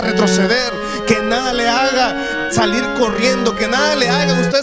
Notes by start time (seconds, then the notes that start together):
0.01 F#3 A4 C#5 F#5
0.49 G#3 G#4 D#5
1.02 C5
1.51 C#4 C#5 F5
1.76 C5
2.00 A#3 C#4 C#5 F#5
2.28 D#4
2.50 G#3 F4 F5
2.77 C#4
3.02 G3 A#4 D#5
3.55 G#3 G#4 C5
4.02 F3 C#5 G#5
4.31 B4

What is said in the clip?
retroceder, que nada le haga salir corriendo, que nada le haga usted